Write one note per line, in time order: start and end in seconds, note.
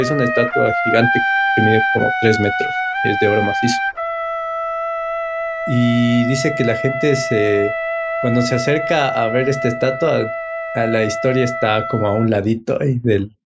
0.00 0.49 D#5
0.51 1.00 F5
1.00 1.99 G5
1.99 2.94 F#5
2.94 3.92 G5
3.96 12.32 E5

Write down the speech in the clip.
es una estatua gigante que, que mide como tres metros, y es de oro macizo. Y dice que la gente se cuando se acerca a ver esta estatua, a la historia está como a un ladito ahí del,